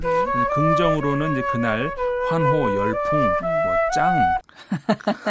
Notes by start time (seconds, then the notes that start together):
0.02 B4
0.25 C#5
0.48 D5
0.99 C#5
1.97 B4
2.92 D5
3.42 E5
3.89 F#5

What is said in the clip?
네. 긍정으로는 이제 그날 환호, 열풍, 음. 뭐 짱.